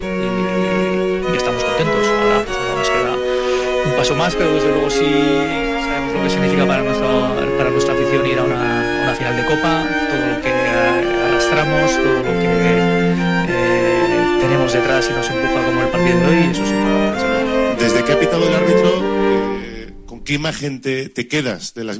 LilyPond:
<<
  \new Staff \with { instrumentName = "violin" } { \time 4/4 \tempo 4 = 98 cis''2 dis''4 e''4 | fis''8 e''8 dis''2. | f''2 dis''2 | cis''2 gis''4 g''4~ |
g''4 gis''4 g''2 | f''4. g''8 a''2 | g''2 a''4 ais''8 dis''8 | f''8 dis''8 d''4 c''4 ais'4 | }
  \new Staff \with { instrumentName = "violin" } { \time 4/4 ais'2 b'2 | cis''4 b'2 gis'4~ | gis'4 ais'2 gis'4~ | gis'2 ais'2~ |
ais'4 c''4 d''4 c''8 g'8 | a'4. ais'8 c''4 d''4~ | d''4 c''2 ais'4 | c''4 f'8 g'8 a'4 g'4 | }
  \new Staff \with { instrumentName = "viola" } { \time 4/4 fis'2. gis'4 | fis'2. dis'4 | cis'2. c'4 | f'2. dis'4~ |
dis'4. f'4. e'4 | c'2 f'2~ | f'4 e'4 f'8 e'8 d'4 | c'4 ais4 a4 d'4 | }
  \new Staff \with { instrumentName = "cello" } { \time 4/4 fis2 b8 ais8 gis4 | ais4 b2 c'4 | cis'4 ais4 fis4 gis4 | cis2 d'4 dis'4 |
d'4 c'4 ais4 c'4 | f2 f'8 e'8 d'8 c'8 | ais4 c'4 f4 g4 | a4 ais4 fis4 g4 | }
>>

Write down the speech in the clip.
y, y estamos contentos. Ahora, pues bueno, nos queda un paso más, pero desde luego sí sabemos lo que significa para nuestra, para nuestra afición ir a una, a una final de Copa, todo lo que eh, arrastramos, todo lo que eh, tenemos detrás y nos empuja como el partido de hoy, y eso es importante, desde luego. Desde que ha pitado el árbitro, eh, ¿con qué imagen te, te quedas de las